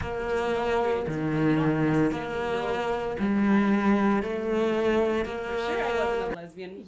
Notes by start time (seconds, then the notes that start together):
0.01 A#3
1.07 D#3
2.11 A#3
3.19 G3
4.22 A3
5.25 A#3